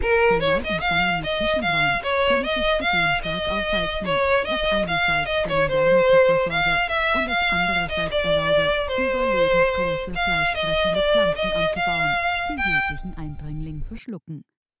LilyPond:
\new Staff \with { instrumentName = "violin" } { \time 4/4 \tempo 4 = 148 ais'4 cis''8 dis''8 f''4 dis''4 | f''4 cis''4 dis''4 f''4 | dis''2 cis''4 dis''4 | f''4 dis''8 cis''8 c''2 |
f''4 e''4 f''4. dis''8 | d''2 c''2~ | c''4 f''4 dis''4 d''4 | dis''4 f''2 g''4 | }